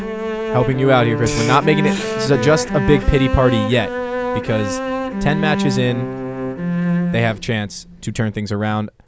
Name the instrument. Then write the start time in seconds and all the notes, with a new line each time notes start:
cello
0.00 A3
0.73 D3
1.61 G3
1.98 A3
2.29 B3
2.68 G3
3.01 C4
3.73 B3
4.45 C4
5.12 G3
5.86 C3
6.56 F3